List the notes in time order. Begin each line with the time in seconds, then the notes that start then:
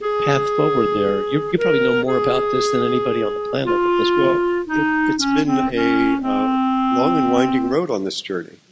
0.00 G#4
1.57 A#4
2.05 G#4
3.64 F4
4.66 D#4
5.17 C#4
5.44 C4
5.73 C#4
6.20 C4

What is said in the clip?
path forward there? You, you, probably know more about this than anybody on the planet at this point. Well, it, has been a uh, long and winding road on this journey.